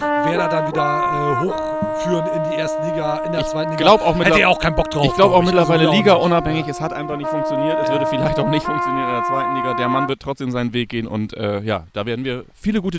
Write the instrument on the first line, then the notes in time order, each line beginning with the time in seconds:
trombone
0.00 D4
0.36 D#4
0.74 F4
1.49 D#4
5.06 F4
7.22 D#4
8.64 F4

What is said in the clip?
Werder dann wieder äh, hochführen in die erste Liga, in der Ich zweiten Liga. glaube auch, Hätte er auch keinen Bock drauf. Ich glaube auch glaub mittlerweile Also Liga unabhängig. Es hat einfach nicht funktioniert. Es Ja. würde vielleicht auch nicht funktionieren in der zweiten Liga. Der Mann wird trotzdem seinen Weg gehen und äh, ja, da werden wir viele gute